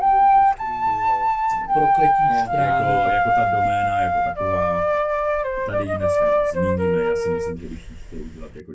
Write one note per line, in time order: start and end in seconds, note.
0.00 0.54 G5
0.58 1.66 A5
1.66 2.46 G5
2.46 4.35 F5
4.35 5.43 D5
5.43 5.70 C5
5.71 5.84 D5
5.85 5.99 D#5
5.99 6.53 D5
6.53 6.77 C5
6.77 7.58 A#4